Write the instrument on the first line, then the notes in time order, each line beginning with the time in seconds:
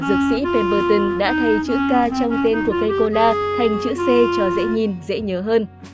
clarinet
0.00 C#4
0.41 F4
1.24 D#4
1.65 C#4
2.07 C4
2.28 C#4
2.50 D#4
2.69 F4
2.87 G4
3.10 G#4
3.94 F4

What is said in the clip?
dược sĩ Pemberton đã thay chữ K trong tên của cây cola thành chữ C cho dễ nhìn, dễ nhớ hơn.